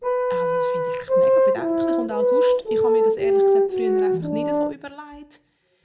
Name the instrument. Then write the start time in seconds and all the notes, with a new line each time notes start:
horn
0.01 B4
1.07 C5
1.56 E4
2.10 B4
2.65 A4
3.17 G4
3.68 F#4
4.22 D4